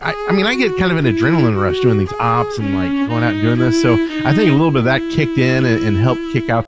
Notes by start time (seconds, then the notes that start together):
0.02 G#4
0.50 F#4
1.03 E4
1.53 F#4
2.07 G#4
2.59 C#4
3.08 D#4
3.57 E4
4.08 D#4
4.59 E4